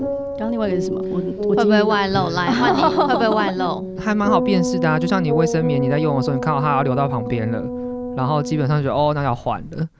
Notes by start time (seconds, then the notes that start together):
0.00 C#4
0.67 F#3
1.37 G#3
2.13 C#3
2.80 F#3
4.24 B3
5.27 A#3
5.60 B3